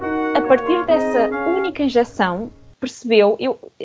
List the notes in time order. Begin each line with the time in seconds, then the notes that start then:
0.00 D#4 F#4 A#4 F#5
0.44 A#3 C#5
0.65 F4
0.86 C4 D#4 G#4 D#5
1.29 C#4 F5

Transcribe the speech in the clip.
a partir dessa única injeção, percebeu, eu,